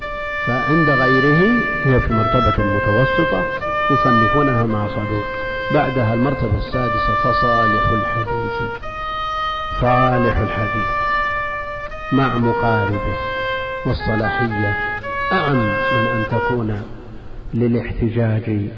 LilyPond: \new Staff \with { instrumentName = "oboe" } { \time 4/4 \tempo 4 = 116 d''1 | e''4 c''2 d''4~ | d''4 c''2.~ | c''4 d''2. |
ais'4 dis''2 d''8 c''8 | d''2. dis''4 | ais'4 c''2 gis'8 g'8 | gis'4 cis''4 c''4. ais'8 | }